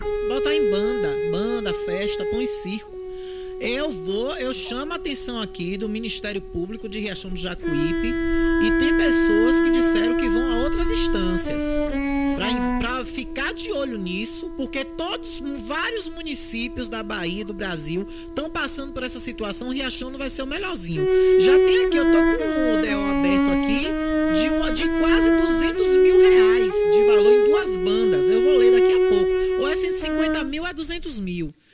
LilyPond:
\new Staff \with { instrumentName = "viola" } { \time 4/4 \tempo 4 = 63 gis'2. fis'4~ | fis'1 | e'1 | d'8 cis'8 b8 e'2~ e'8~ |
e'1~ | e'2 fis'4 e'8 dis'8 | cis'4 dis'4 e'4 fis'4 | gis'4 fis'2~ fis'8 dis'8 | }